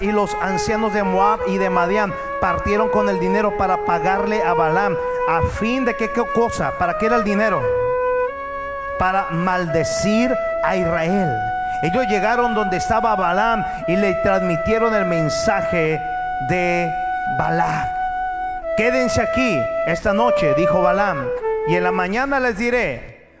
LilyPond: \new Staff \with { instrumentName = "flute" } { \time 4/4 \tempo 4 = 87 gis'4. ais'8 b'4 cis''4 | b'8 ais'8 gis'4 ais'4 b'4 | cis''2 dis''8 cis''8 b'4 | cis''2 e''2 |
fis''1 | e''2. fis''4~ | fis''2. e''4~ | e''4 d''4. cis''16 b'16 a'4 | }